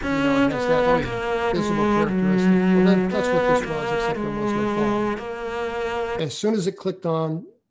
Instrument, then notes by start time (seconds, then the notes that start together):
cello
0.03 C#4
0.51 B3
1.03 A#3
1.55 G#3
2.07 F#3
3.10 B3
3.64 A#3
4.15 G#3
5.17 A#3